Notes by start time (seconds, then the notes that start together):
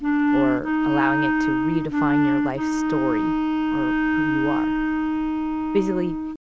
0.00 D4
0.61 D#4
1.88 D4
2.54 D#4